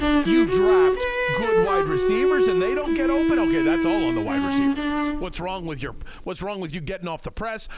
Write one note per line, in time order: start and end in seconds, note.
0.00 0.24 D4
0.25 0.47 E4
0.47 0.95 F#4
0.96 1.43 B4
1.44 1.66 A4
1.66 1.86 G4
1.86 2.81 F#4
2.85 4.26 E4
4.26 4.74 C#4
4.76 5.23 D4